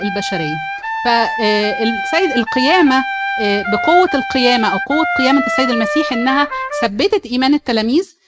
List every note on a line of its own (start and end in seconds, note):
0.00 0.81 G5
0.82 1.62 A5
1.62 2.43 G5
2.45 2.86 A5
2.86 3.64 G5
3.64 4.04 F5
4.06 4.87 G5
4.89 5.30 F5
5.30 5.70 E5
5.70 6.11 D5
6.12 6.28 E5
6.28 6.48 D5
6.50 6.70 C5
6.70 6.90 D5